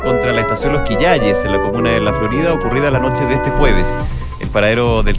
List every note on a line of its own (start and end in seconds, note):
0.00 0.30 G#3
0.00 0.31 B3
0.00 0.28 B4
0.00 0.58 E5
0.28 0.59 C#4
0.28 0.60 E4
0.28 0.57 G#4
0.59 0.88 A#3
0.59 0.89 C#4
0.59 1.45 C#5
0.59 0.87 F#5
0.87 1.16 F#3
0.87 1.04 B3
0.87 1.16 E5
1.06 1.17 A#3
1.17 1.44 B3
1.17 1.46 B3
1.17 1.74 D5
1.44 1.74 G3
1.44 1.73 D4
1.44 2.31 B4
1.73 2.03 E3
1.73 2.02 G4
1.73 2.91 C#5
2.03 2.30 C#3
2.03 2.32 E4
2.30 2.88 F#3
2.30 2.62 C#4
2.30 2.88 A#4
2.62 2.75 F#4
2.75 2.90 E4
2.89 4.07 B2
2.89 4.08 D4
2.89 4.04 F#4
2.89 4.06 B4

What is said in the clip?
contra la estación Los Quillayes en la comuna de La Florida ocurrida la noche de este jueves. El paradero del